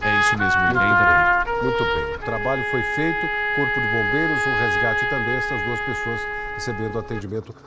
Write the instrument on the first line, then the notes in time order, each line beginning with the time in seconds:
oboe
0.01 G#4
0.38 F#4
0.74 F4
1.45 A#4
2.20 G#4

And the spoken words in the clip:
É isso mesmo, William, ainda bem. bem. Muito bem. O trabalho foi feito, Corpo de Bombeiros, o resgate também, essas duas pessoas recebendo atendimento